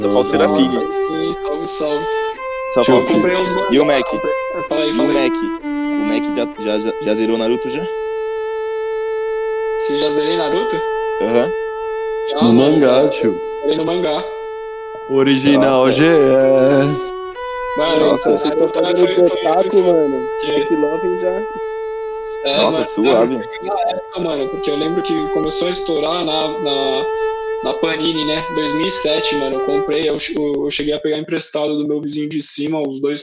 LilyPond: \new Staff \with { instrumentName = "violin" } { \time 4/4 \tempo 4 = 64 g'2 a'8 c''4 b'8 | c''4 e'4 d'4 a'4~ | a'1~ | a'1~ |
a'4 g'8 fis'4 b'4 a'8~ | a'1~ | a'2 g'2 | a'2 b'4 a'8 g'8 | }